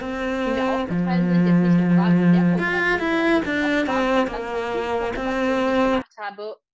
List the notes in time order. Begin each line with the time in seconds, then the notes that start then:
0.00 C4
0.89 F3
2.58 F4
2.99 E4
3.45 D4
3.86 C4
4.27 A#3
5.15 C4